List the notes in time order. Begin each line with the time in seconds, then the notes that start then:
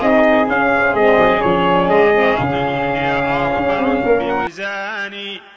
0.00 C4 D#4 G#4 D#5
0.47 C#4 F5
0.93 G#3 C4 D#5
1.18 F#3
1.38 F3 C#4 C#5
1.88 G#3 D#5
2.14 C4
2.36 C#3 C#4 F5
3.56 C#4
3.77 C4
4.04 A#3 A#4
4.28 F#5